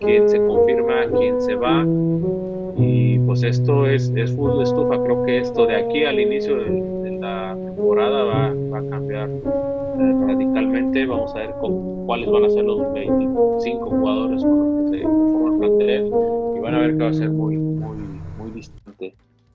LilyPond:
\new Staff \with { instrumentName = "tuba" } { \time 4/4 \tempo 4 = 108 gis4 ais4 b4 e4 | fis4 b,2. | b2 ais4 gis4 | fis2 gis4 cis4~ |
cis4 cis'4 c'2 | cis'4 fis4 gis4 cis'8 c'8 | ais4 c'4 d'4 dis'4 | gis4 ais4 dis2 | }